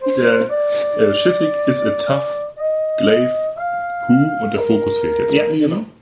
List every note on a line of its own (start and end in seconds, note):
0.00 0.49 C5
0.49 2.52 D5
2.56 3.56 D#5
3.56 4.57 F5
4.57 5.58 A#4